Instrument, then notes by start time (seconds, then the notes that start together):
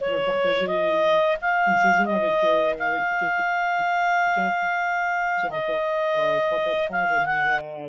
clarinet
0.00 C#5
0.67 D#5
1.41 F5
2.05 D#5
2.78 F5
5.50 D#5
6.91 F5
7.25 F#5